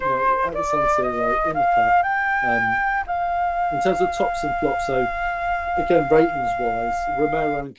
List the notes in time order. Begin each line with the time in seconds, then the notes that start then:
0.00 C5
0.54 D5
1.02 D#5
1.54 F5
2.02 G5
3.06 F5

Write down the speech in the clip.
you know, at the San Siro in the cup. Um, in terms of tops and flops, so again, ratings wise, Romero and